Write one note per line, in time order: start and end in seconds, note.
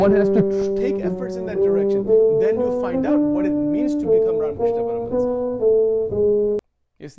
0.02 1.02 G3
1.02 1.53 F#3
1.53 2.04 G3
2.06 2.55 A3
2.55 2.91 B3
2.91 3.04 C4
3.04 4.04 D4
4.04 4.55 A3
4.59 5.10 A#3
5.10 5.59 B3
5.59 6.10 A3
6.11 6.59 G#3